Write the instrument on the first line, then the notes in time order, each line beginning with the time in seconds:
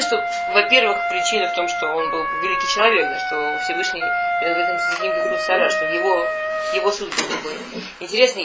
trumpet
0.00 F5
1.96 C#5
2.97 F#5
4.00 F5
4.99 D#5